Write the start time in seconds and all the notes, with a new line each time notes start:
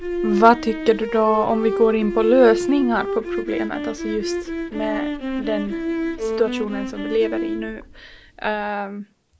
0.00 F4
0.48 D#4
0.98 A#4
1.23 A4
1.48 G4
1.98 F4
2.96 G4
3.24 F4
3.46 E4
3.72 D4
3.97 E4
4.20 F4
4.46 E4
4.73 D4
5.19 C4
5.43 D4
5.69 E4
6.18 A3
6.42 B3
6.68 C4
6.95 D4
7.19 E4